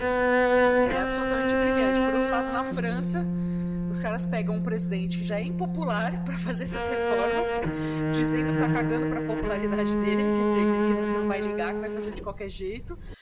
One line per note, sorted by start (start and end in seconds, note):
0.00 0.90 B3
0.92 2.71 C4
2.71 6.72 F3
6.72 7.62 A#3
7.64 9.42 D#3
9.42 12.11 G#3